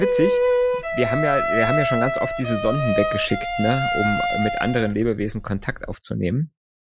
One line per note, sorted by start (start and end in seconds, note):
0.00 0.82 B4
0.82 2.44 E5
2.44 3.26 D#5
3.28 4.92 F5